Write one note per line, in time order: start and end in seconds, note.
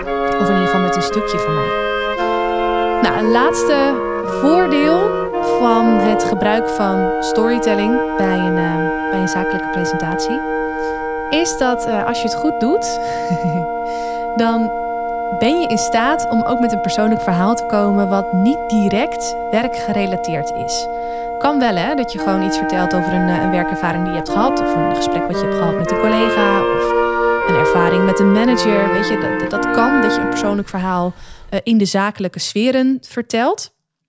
0.00 1.05 C#3
0.00 2.15 G#4
0.00 1.10 F5
0.06 1.09 C#5
1.09 2.16 G#3
1.09 3.19 C5
1.09 2.15 D#5
2.15 3.21 A3
2.15 4.26 F4
2.15 3.20 F5
3.20 3.71 A#3
3.20 25.85 A#4
3.20 4.22 C#5
3.71 4.24 G#3
4.22 4.77 F#3
4.22 5.30 F#4
4.22 5.27 D#5
4.81 5.31 F3
5.30 5.82 D#3
5.30 6.35 F4
5.30 6.33 F5
5.82 6.35 D3
6.33 11.62 D#3
6.33 11.60 D#4
6.33 7.38 F#5
7.41 11.62 G5
11.60 22.14 A#3
11.60 22.12 D4
11.60 22.14 F5
22.14 24.25 D#4
22.14 24.26 G5
24.26 25.31 D4
24.26 25.29 F4
24.26 25.30 F5
25.29 25.83 G3
25.29 25.82 G4
25.29 26.35 D#5
25.84 26.35 A3
25.84 27.41 F4
25.84 26.87 C5
26.35 27.40 A#3
26.35 27.39 D5
26.87 28.45 A#4
27.39 28.47 D#3
27.39 28.48 G4
27.39 29.50 C5
28.45 29.52 F3
28.45 28.98 F4
28.45 29.50 A4
28.98 29.51 D#4
29.50 30.57 A#2
29.50 30.59 D4
29.50 30.55 F4
29.50 30.57 A#4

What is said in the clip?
Of in ieder geval met een stukje van mij. Nou, een laatste voordeel van het gebruik van storytelling bij een, uh, bij een zakelijke presentatie. Is dat als je het goed doet, dan ben je in staat om ook met een persoonlijk verhaal te komen wat niet direct werkgerelateerd is. Kan wel hè, dat je gewoon iets vertelt over een, eh, een werkervaring die je hebt gehad. Of een gesprek wat je hebt gehad met een collega. Of een ervaring met een manager. Weet je, dat, dat kan dat je een persoonlijk verhaal uh, in de zakelijke sferen vertelt.